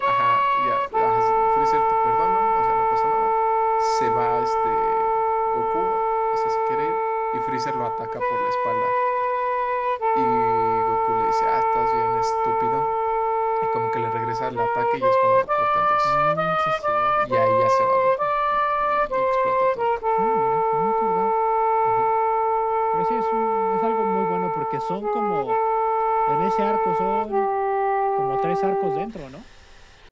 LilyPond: \new Staff \with { instrumentName = "saxophone" } { \time 4/4 \tempo 4 = 66 cis''4 a'2.~ | a'1~ | a'4 b'2 a'4~ | a'1 |
ais'8 c''8 d''4 dis''8 d''8 c''4 | d''4 c''8. ais'16 a'2~ | a'2.~ a'8 gis'8 | a'2 g'2 | }